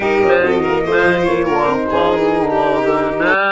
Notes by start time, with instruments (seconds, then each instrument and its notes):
0.00 tuba D#4, horn G4, violin A#4, flute D#5
0.22 tuba C#4
0.40 tuba C4, horn F#4, violin A4
0.62 tuba A#3, violin A#4
0.86 tuba A3, horn F4, violin C5
1.04 tuba F3
1.25 tuba A#3, flute C#5
1.44 violin A#4
1.64 tuba C4, horn D#4, flute C5
1.89 tuba C#4, violin G#4
2.10 tuba D#4, flute A#4
2.49 violin G4
3.25 violin A4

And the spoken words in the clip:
ليمن وقربناه